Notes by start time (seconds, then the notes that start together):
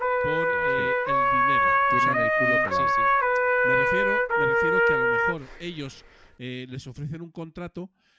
0.00 B4
1.06 C#5
2.13 D#5
2.69 C#5
3.21 B4
4.30 A#4